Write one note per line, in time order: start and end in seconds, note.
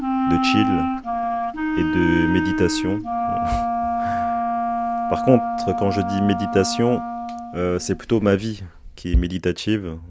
0.00 1.00 C4
1.03 1.53 A#3
1.54 3.01 D#4
3.01 8.01 A#3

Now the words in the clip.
de chill et de méditation. Par contre, quand je dis méditation, euh, c'est plutôt ma vie qui est méditative.